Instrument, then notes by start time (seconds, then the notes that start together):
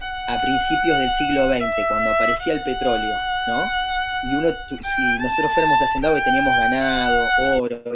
violin
0.00 F#5
1.60 E5
2.39 F#5
4.83 G5
5.19 A5
6.01 G5
6.80 F#5